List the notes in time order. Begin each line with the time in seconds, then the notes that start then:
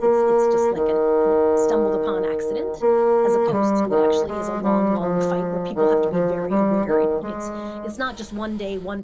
0.00 A#3
0.74 D#3
2.79 A#3
3.51 G3
3.89 D#3
4.27 G#3
4.62 G3
4.99 F3
5.74 D#3
6.11 F3
6.49 G3
6.86 D#3
7.21 G#3